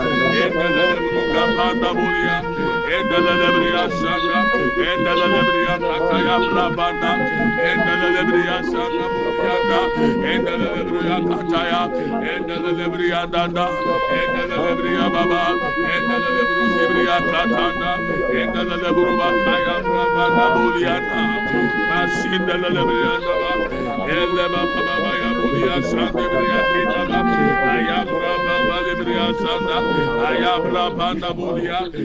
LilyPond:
\new Staff \with { instrumentName = "oboe" } { \time 4/4 \tempo 4 = 62 cis''8 c''8 ais'4 gis'8 ais'8 c''4 | cis''4 c''4 ais'4 gis'4~ | gis'4 ais'2 gis'4~ | gis'2 c''4 cis''4~ |
cis''2.~ cis''8 c''8~ | c''8 ais'4 gis'2 ais'8 | c''8 cis''2~ cis''8 c''4 | g'4 c''4 ais'2 | }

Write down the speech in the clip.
endele lebruka panda boliya endele kataya brabanda endele lebriya şanda boliyanda kataya endele danda endele baba endele katanda endele bakaya brabanda boliyanda masindele lebriya danda elle baba baba ya boliya şanda lebriya kitaba ayabra baba libriya sanda. Ayabra banda bulia